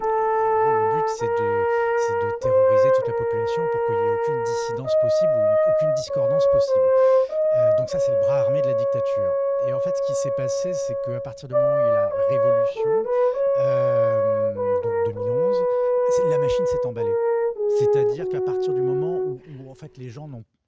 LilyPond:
\new Staff \with { instrumentName = "horn" } { \time 4/4 \tempo 4 = 99 a'2 ais'2 | c''4 ais'2. | dis''2 cis''4 c''4 | dis''4 cis''2.~ |
cis''2. d''4 | cis''4 a'8 b'8 cis''2 | b'8 ais'8 b'2. | ais'4 gis'4 fis'2 | }